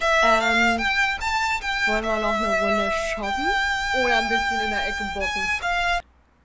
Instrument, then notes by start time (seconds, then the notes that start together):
violin
0.00 E5
0.40 F5
0.77 G5
1.21 A5
1.61 G5
2.03 E5
3.22 G5
5.19 G#5
5.61 F5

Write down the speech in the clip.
Ähm, wollen wir noch eine Runde shoppen? Oder ein bisschen in der Ecke bocken.